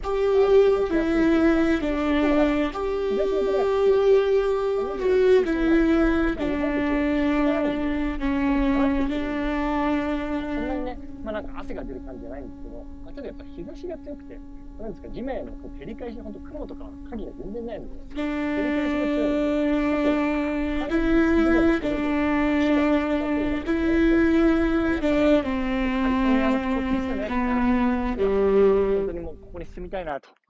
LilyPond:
\new Staff \with { instrumentName = "viola" } { \time 4/4 \tempo 4 = 66 g'4 e'4 d'4 g'4~ | g'4. fis'8 e'4 d'4~ | d'4 cis'4 d'2 | cis'1~ |
cis'1 | d'2. e'4 | d'2 e'4. d'8 | c'2 b4 g4 | }